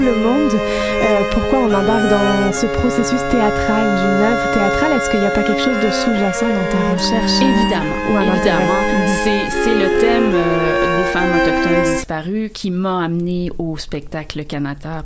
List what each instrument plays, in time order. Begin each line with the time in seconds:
0.00 cello G#3, viola G#4, violin C5 D#5
1.69 cello C3, violin D#5 F#5
2.51 cello C#3, violin C#5 F5
5.31 cello C#4
5.71 cello C4
6.14 cello A#3, viola A#4
6.56 cello G#3
6.95 cello G3, viola D#4, violin A#5
7.79 cello G#3, violin C5 G#5
9.49 cello C#4, viola F4, violin G#4
9.91 cello C4
10.30 cello A#3, violin C#5 G5
11.17 cello C4, viola E4, violin C5